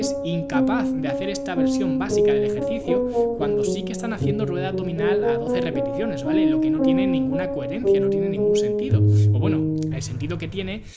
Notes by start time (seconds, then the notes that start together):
0.00 C#4
0.52 C4
1.04 C#4
1.55 C4
2.09 G#3
2.58 C#4
2.87 B3
3.12 A#3
3.40 G#3
3.64 F#3
4.20 C#3
4.71 F#3
4.97 G#3
5.22 A#3
5.45 B3
5.73 C#4
6.25 D#4
6.78 C4
7.30 C#4
7.83 G3
8.35 G#3
8.90 G#2
9.39 D#3